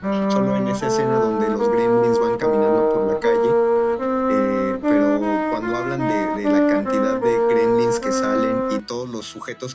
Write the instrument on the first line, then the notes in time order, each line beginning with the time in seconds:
bassoon
0.02 G3
0.80 A3
1.57 A#3
2.40 D#3
3.21 A#3
3.97 C4
4.82 D4
5.20 D#4
5.61 F4
5.98 D#4
6.43 D4
6.84 C4
7.20 A#3
8.00 C4